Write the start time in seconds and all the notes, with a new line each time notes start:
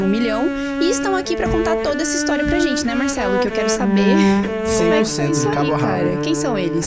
0.00 C#4
1.24 A3
1.89 D4
2.85 C#4
3.16 B3
3.49 A3
3.79 G3
4.46 A3
5.06 D3